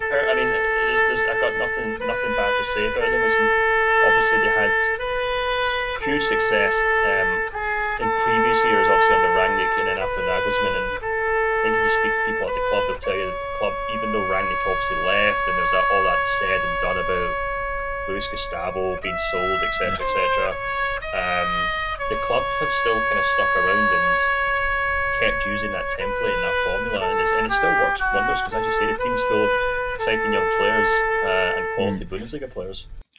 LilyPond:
\new Staff \with { instrumentName = "oboe" } { \time 4/4 \tempo 4 = 60 a'2 b'4 a'4~ | a'4 b'4 a'4. gis'8 | a'2 b'4 a'4~ | a'8 b'8 cis''2.~ |
cis''2. e''4 | c''8 cis''8 dis''4 cis''2~ | cis''2 b'4 a'8 g'8 | fis'8 a'8 b'4 a'2 | }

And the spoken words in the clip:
per, I mean, there's, there's, I got nothing, nothing bad to say about them. Isn't obviously they had huge success um, in previous years, obviously under Rangnick and then after Nagelsmann, and I think if you speak to people at the club, they'll tell you that the club, even though Rangnick obviously left and there's that, all that said and done about Luis Gustavo being sold, etc., etc., um, the club have still kind of stuck around and kept using that template and that formula, and, it's, and it still works wonders because, as you say, the team's full of exciting young players uh, and quality mm. Bundesliga players.